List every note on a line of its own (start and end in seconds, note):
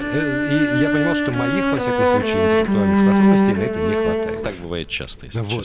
0.00 1.32 D4
1.33 1.77 C#4
1.77 2.21 B3
2.21 2.65 A3
2.66 3.55 G3
3.55 4.43 A3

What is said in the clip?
Э, и я понимал, что моих, во всяком случае, интеллектуальных способностей на это не хватает. Так бывает часто, если вот.